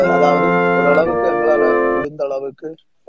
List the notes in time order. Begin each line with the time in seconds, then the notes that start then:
0.00 F3 C4 A4 F5
1.03 A#3 F4 D5
1.54 A3 C4